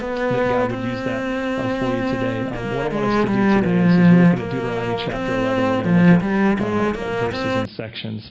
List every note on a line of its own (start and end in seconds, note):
0.00 0.70 B3
0.70 2.53 C4
2.55 2.91 A#3
2.91 3.27 G#3
3.27 3.63 G3
3.64 4.37 F3
4.37 5.10 A#3
5.12 5.84 C4
5.84 6.20 F3
6.20 6.57 G3
6.59 6.94 G#3
6.94 7.31 A#3
7.31 7.65 C4